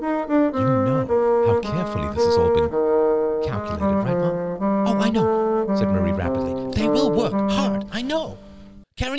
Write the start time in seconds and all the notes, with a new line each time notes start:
0.00 D#4
0.27 D4
0.52 C4
1.07 A#3
1.62 G#3
2.15 A#3
2.70 D#3
3.51 G#3
3.79 G3
4.04 F3
4.59 G3
5.13 A3
5.66 G3
6.20 C3
6.77 D3
7.30 G3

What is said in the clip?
you know how carefully this has all been calculated, right, Mom? Oh, I know, said Marie rapidly. They will work hard, I know. Karen